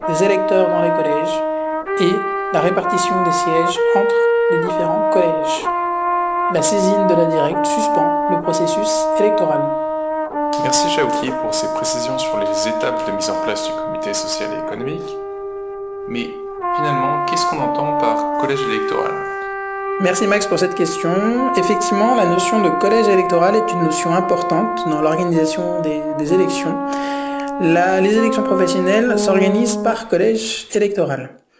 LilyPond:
\new Staff \with { instrumentName = "trombone" } { \time 4/4 \tempo 4 = 64 dis'2 g'4 f'4 | ais'4 dis'4 f'4 dis'4 | d'4 dis'2 d'4 | dis'2.~ dis'8. g'16~ |
g'4.~ g'16 f'4 d'4 g'16~ | g'2~ g'8. f'4~ f'16~ | f'2. dis'4 | cis'2 c'4 gis4 | }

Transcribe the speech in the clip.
des électeurs dans les collèges et la répartition des sièges entre les différents collèges. La saisine de la directe suspend le processus électoral. Merci Shaoki pour ces précisions sur les étapes de mise en place du comité social et économique. Mais finalement, qu'est-ce qu'on entend par collège électoral? Merci Max pour cette question. Effectivement, la notion de collège électoral est une notion importante dans l'organisation des, élections. les élections professionnelles s'organisent par collège électoral.